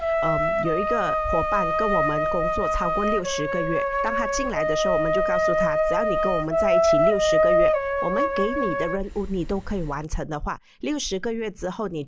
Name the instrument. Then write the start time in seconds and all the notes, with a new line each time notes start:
flute
0.00 E5
0.64 D#5
3.23 C#5
4.52 D#5
6.48 E5
7.11 D#5
7.73 C#5